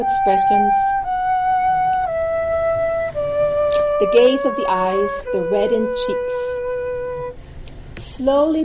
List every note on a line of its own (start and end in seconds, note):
0.00 1.03 G5
1.03 2.06 F#5
2.06 3.11 E5
3.13 4.16 D5
4.16 5.21 C#5
5.24 7.35 B4